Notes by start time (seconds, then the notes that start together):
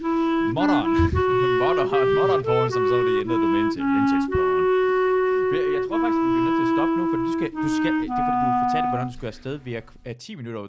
0.00 E4
0.55 D4
0.81 E4
1.12 F#4
1.88 G4
2.43 A4
2.69 F#4
3.24 E4
3.75 C#4
4.28 F#4
5.88 E4
7.52 D#4
8.05 B3